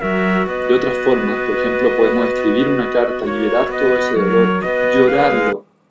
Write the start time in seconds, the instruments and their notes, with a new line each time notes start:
0.00 cello F#3, clarinet F#4 A#4, trumpet E5
0.46 cello B3, clarinet B4, trumpet D#5
3.24 cello A#3, trumpet C#5, clarinet C#5
3.68 cello B3, clarinet B4, trumpet D#5
4.15 cello F#3, clarinet A#4, trumpet C#5
4.61 cello B3, clarinet B4, trumpet D#5
5.07 cello A#3, clarinet G#4, trumpet F5
5.30 cello G#3